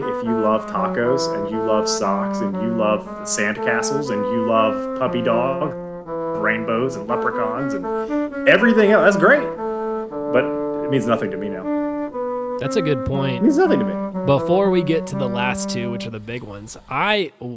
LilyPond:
\new Staff \with { instrumentName = "bassoon" } { \time 4/4 \tempo 4 = 119 b8 a8 gis8 fis8 e4 a4 | g4 fis4 gis4 a4 | b4 c'4 f2 | e2 a8 b8 cis'8 a8 |
d'8 cis'8 b8 a8 g8 e8 a4 | d2. d'4 | b4 c'4 fis4 g4 | fis8 e8 fis4 g2 | }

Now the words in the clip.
If you love tacos and you love socks and you love sandcastles and you love puppy dogs, rainbows and leprechauns and everything else, that's great. But it means nothing to me now. That's a good point. It point. means nothing to me. Before we get to the last two, which are the big ones, I